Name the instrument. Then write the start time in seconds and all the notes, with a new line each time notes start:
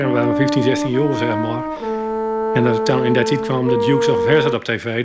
bassoon
0.00 D4
0.90 D#4
1.80 A3
3.64 A#3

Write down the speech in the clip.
En we waren 15, 16 jaar, zeg maar. En dan in dat tijd kwam de Dukes of Hazzard op tv.